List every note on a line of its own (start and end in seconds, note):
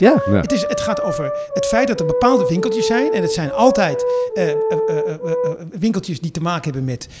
0.02 0.44 C#5
0.46 1.49 D5
1.49 1.92 C#5
1.94 2.54 B4
2.54 3.39 A4
3.43 3.86 C#5
3.86 4.29 B4
4.29 5.15 A4
5.19 5.56 B4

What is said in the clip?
ja. ja. Het, is, het gaat over het feit dat er bepaalde winkeltjes zijn. En het zijn altijd eh, eh, eh, eh, eh, winkeltjes die te maken hebben met...